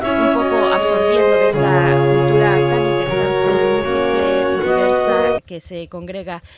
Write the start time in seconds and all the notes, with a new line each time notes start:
0.00 C#4 E4 C#5 E5
0.37 F#4 D#5
0.76 G#3 G#4
1.15 C5
1.52 C#3 F4 G#4 C#5
3.09 F#3 F#4 A#4
3.50 G#3
3.83 A#3 C#4 F#4
4.62 B3 D#5
5.03 A#3